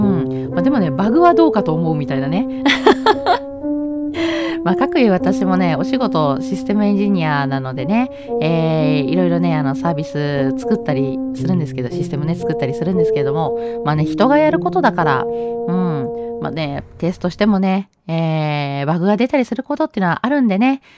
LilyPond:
\new Staff \with { instrumentName = "tuba" } { \time 4/4 \tempo 4 = 116 c4 c'4 b8 a8 b4 | c'2 cis'4 d'4 | e'4 f'4 c'2~ | c'2. cis'4 |
ais4 c'2 cis'4 | c'8 ais8 c'4 c4 f4 | ais4 a4 ais4 dis4 | f4 ais2. | }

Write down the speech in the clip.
まあでもね、バグはどうかと思うみたいなね。まあ、各位私もね、お仕事、システムエンジニアなのでね、えー、いろいろね、あの、サービス作ったりするんですけど、システムね、作ったりするんですけれども、まあね、人がやることだから、うん。まあね、テストしてもね、えー、バグが出たりすることっていうのはあるんでね、